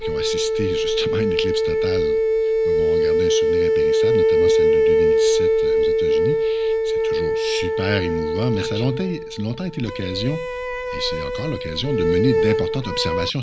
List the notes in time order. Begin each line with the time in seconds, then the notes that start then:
0.00 A4
9.85 B4
11.83 A4
12.82 B4